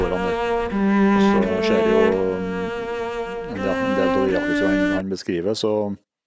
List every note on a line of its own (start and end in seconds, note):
0.00 0.70 A#3
0.71 1.42 G3
1.44 2.12 A3
2.12 3.55 A#3
3.57 4.28 C4
4.31 5.01 D4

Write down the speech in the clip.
årene der. Og så ser jo mm, en, ja, en del av de jakthusene han, beskriver, så,